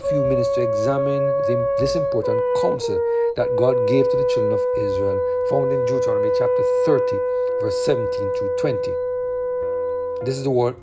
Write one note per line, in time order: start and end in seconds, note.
0.00 2.22 C#5
2.22 2.77 B4
2.80 3.35 A#4
3.37 10.59 B4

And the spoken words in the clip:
few minutes to examine the, this important counsel that God gave to the children of Israel, found in Deuteronomy chapter 30, verse 17 to 20. This is the word,